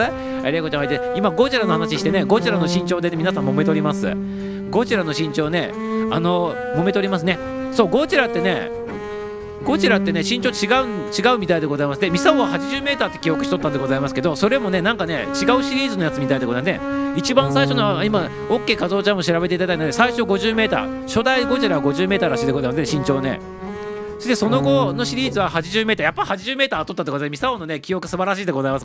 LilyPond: \new Staff \with { instrumentName = "double bass" } { \time 4/4 \tempo 4 = 76 c'4 b4 a8 g8 f4 | g2~ g16 gis4 a8.~ | a16 b4 c'4 ais4 gis8.~ | gis16 g4 gis2 cis'8.~ |
cis'16 dis'8 cis'8 c'4 gis4 cis'8.~ | cis'16 c'4 cis'8. cis4 gis4~ | gis4 ais4 c'4 cis'4 | ais4 fis4 gis4 cis4 | }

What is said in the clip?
はいレイコちゃん入って今ゴジラの話してねゴジラの身長でね皆さん揉めております。ゴジラの身長ねあの揉めておりますね。そうゴジラってねゴジラってね身長違う違うみたいでございます。でミサオは 80m って記憶しとったんでございますけどそれもねなんかね違うシリーズのやつみたいでございますね。一番最初の今 OK 和夫ちゃんも調べていただいたので最初 50m 初代ゴジラは 50m らしいでございますね身長ね。そしてその後のシリーズは 80m やっぱ 80m 取ったってことでミサオのね記憶素晴らしいでございます。